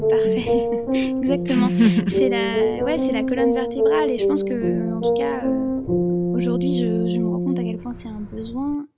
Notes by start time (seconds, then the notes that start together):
0.00 A3
0.46 A#3
0.86 C4
1.27 F3
2.12 G3
2.52 A3
2.77 B3
2.96 C4
3.36 A#3
3.77 A3
4.18 G3
4.62 F3
5.01 A#3
5.41 C4
5.87 F3